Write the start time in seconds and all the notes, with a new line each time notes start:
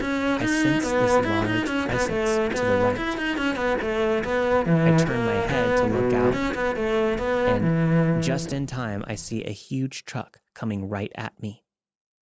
0.00 C#4
0.41 D#4
0.83 B3
1.23 E4
1.45 D#4
1.66 C#4
1.92 B3
2.08 A3
2.53 B3
2.96 E4
3.17 D#4
3.37 C#4
3.55 B3
3.81 A3
4.24 B3
4.65 E3
5.06 A#3
5.51 B3
5.91 B2
6.33 C#4
6.54 B3
6.75 A3
7.18 B3
7.60 E3